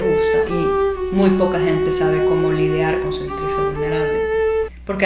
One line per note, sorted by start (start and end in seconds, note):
0.00 0.47 A4
0.48 0.95 G4
0.95 3.28 F#4
3.28 3.75 G4
3.75 4.68 A4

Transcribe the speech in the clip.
gusta y muy poca gente sabe cómo lidiar con sentirse vulnerable. Porque